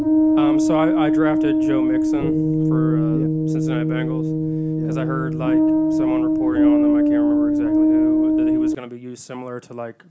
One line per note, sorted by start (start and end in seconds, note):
0.00 2.18 D#4
2.20 5.42 D#3
5.42 6.52 D#4
6.55 7.63 D4
7.63 8.72 D#4